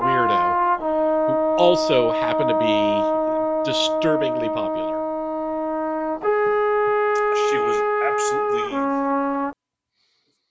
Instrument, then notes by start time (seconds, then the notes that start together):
trombone
0.00 F4
0.79 D#4
6.23 G#4
8.70 C#4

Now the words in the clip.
weirdo who also happened to be uh, disturbingly popular. She was absolutely.